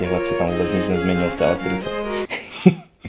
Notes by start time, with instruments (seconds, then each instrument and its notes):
0.00 cello A#3, viola F4, violin A#4 C#5
0.47 cello C4, viola D#4, violin G#4 D#5
0.92 viola C#4, cello C#4, violin F5
1.15 cello C4
1.36 cello A#3, violin C#5 F#5
1.58 cello F#3, violin A#4 F5
1.81 cello G#3, viola G#4, violin C5 D#5
2.03 viola F#4, violin A#4